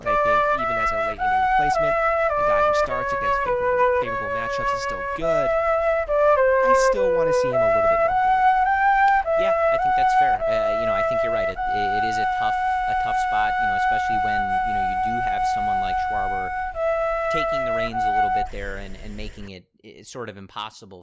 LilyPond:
\new Staff \with { instrumentName = "flute" } { \time 4/4 \tempo 4 = 104 d''4 e''4 fis''4 e''4 | d''4 cis''4 b'4 cis''4~ | cis''4 e''4. d''8 c''4 | b'4 e''4 fis''4 g''4 |
e''4 fis''4 e''2 | fis''1~ | fis''1~ | fis''4 e''2 fis''4 | }